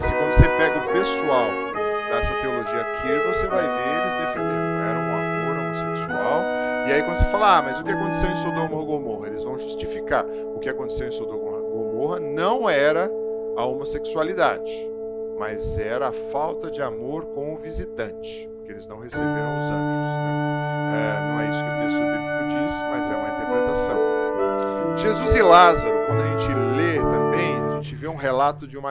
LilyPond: <<
  \new Staff \with { instrumentName = "trumpet" } { \time 4/4 \tempo 4 = 69 b'4 cis''4 dis''4 e''4 | dis''4 e''2 fis''4~ | fis''4 gis''4 e''2~ | e''1~ |
e''1~ | e''2 fis''2~ | fis''1 | e''2. d''4 | }
  \new Staff \with { instrumentName = "horn" } { \time 4/4 fis'2 b'2~ | b'1~ | b'2 a'2~ | a'1~ |
a'1~ | a'1~ | a'2. b'4~ | b'4 a'4. g'8 fis'4 | }
  \new Staff \with { instrumentName = "trombone" } { \time 4/4 dis'4 cis'4 gis'2 | fis'4 gis'2 dis'4~ | dis'4 d'4 cis'2~ | cis'1~ |
cis'1~ | cis'2 d'2~ | d'1~ | d'2 cis'4 a4 | }
  \new Staff \with { instrumentName = "tuba" } { \time 4/4 b4 ais4 gis4. a8 | b4 e2 b4~ | b4 e4 a2~ | a1~ |
a1~ | a2 d2~ | d4 d'4. cis'8 b8 a8 | g8 e8 a4 a,4 d4 | }
>>